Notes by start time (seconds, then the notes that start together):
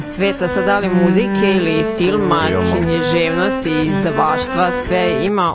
0.00 D4
0.20 C#4
0.39 B3
0.81 F#3
1.19 G3
1.59 A3
2.05 D3
2.42 A3
2.83 B3
3.23 C4
3.67 B3
3.86 G3
4.07 A3
4.27 B3
4.46 C4
4.63 B3
4.87 A3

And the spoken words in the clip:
Sveta sad da li muzike ili filma, Filmom. književnosti, izdavaštva, sve ima